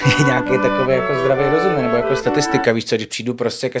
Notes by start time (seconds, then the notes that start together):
0.00 B3 D4 F#4 B4
0.44 G3 B4 D5
0.87 F#3 A4 C#5 E5
1.11 E3 G4
1.32 D3 A4 D5 F#5
1.76 A3 C#5 E5
2.00 G4 B4
2.23 D4 F#4 A4 F#5
2.41 E4
2.47 C#4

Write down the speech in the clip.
je nějaký takový jako zdravý rozum, nebo jako statistika, víš co, když přijdu prostě ke